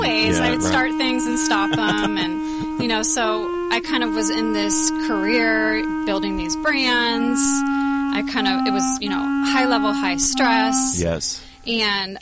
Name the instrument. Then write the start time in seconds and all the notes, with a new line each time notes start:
clarinet
0.00 D#4
3.19 F4
3.83 D#4
7.07 C#4
8.34 C4
9.02 C#4
10.29 C4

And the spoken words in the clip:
Always. Yeah, I would right. start things and stop them. and, you know, so I kind of was in this career building these brands. I kind of, it was, you know, high level, high stress. Yes. And